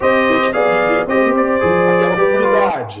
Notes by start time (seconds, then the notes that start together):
0.00 C4 G4 C5 D#5
0.52 B3 G#4 D5 F5
1.06 C4 G4 C5 D#5
1.36 D5
1.60 F3 G#4
2.16 G3 G4 B4
2.43 F4